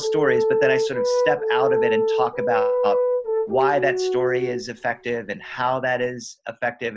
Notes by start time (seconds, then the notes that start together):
0.00 A4
0.92 B4
1.38 A4
2.33 B4
3.25 A4
3.49 G4
3.73 F#4